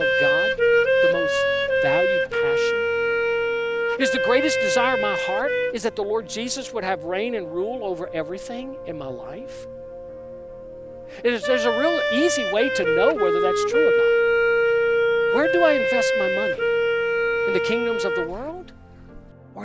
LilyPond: \new Staff \with { instrumentName = "clarinet" } { \time 4/4 \tempo 4 = 105 c''4 ais'8 c''8 cis''4 c''4 | ais'2. c''4~ | c''4. b'8 c''2~ | c''1~ |
c''1 | d''2 c''8 ais'8 gis'4 | ais'2. c''4~ | c''4 ais'2. | }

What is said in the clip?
of God the most valued passion? Is the greatest desire of my heart is that the Lord Jesus would have reign and rule over everything in my life? there's a real easy way to know whether that's true or not. Where do I invest my money? In the kingdoms of the world or